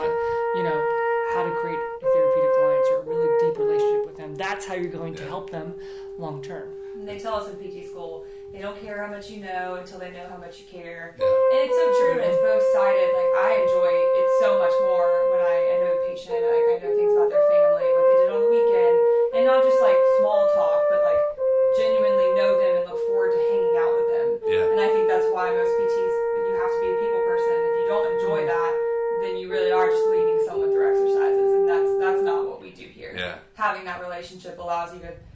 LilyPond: \new Staff \with { instrumentName = "horn" } { \time 4/4 \tempo 4 = 59 ais'2 c''4 ais'8 gis'8 | g'1~ | g'2. c''8 b'8 | c''1 |
ais'8 gis'8 d''8 c''8 ais'4 c''4 | d''4 c''4. ais'4. | a'4 ais'2.~ | ais'4 a'4 g'2 | }